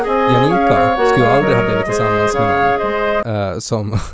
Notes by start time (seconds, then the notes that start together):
0.00 G#4 D#5
0.06 C4 G#5
0.47 C#4 C#5 F5
0.74 C4
0.95 A#3 F#4 F#5
1.18 G#3 G#4 F5
1.39 F#3 A#4 D#5
1.86 G#3 G#4 C5
2.31 C#3 C#5 F5
2.77 G#3 C5 D#5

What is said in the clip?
Janika skulle ju aldrig ha blivit tillsammans med någon eh, som,